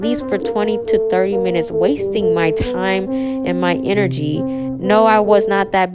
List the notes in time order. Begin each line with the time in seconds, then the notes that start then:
0.01 D4
0.20 C4
0.43 A#3
0.85 A3
1.31 A#3
1.71 A3
1.97 G3
2.19 A3
2.62 B3
3.06 C4
3.93 C3
4.34 C4
4.83 B3
5.23 A3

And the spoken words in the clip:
least for 20 to 30 minutes, wasting my time and my energy. No, I was not that